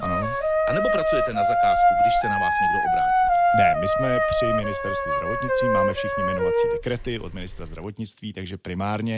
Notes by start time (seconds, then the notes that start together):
0.00 D#5
0.21 C#5
0.41 D#5
1.34 F5
2.21 G#5
2.85 F#5
3.29 F5
3.73 D#5
4.62 C#5
5.48 C5
5.95 C#5
6.37 A#4